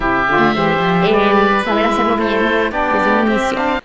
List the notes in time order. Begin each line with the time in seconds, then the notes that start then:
0.00 C3 E4 G4 E5
0.27 D3 F4
0.55 E3 G4 C5
0.79 F3
1.08 G3 B4 D5
1.63 G#3 E4 E5
2.17 A3 A4 C5
2.70 B3 D4 G4 D5
3.26 C4 E5
3.54 D4 F5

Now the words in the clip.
Y el saber hacerlo bien desde un inicio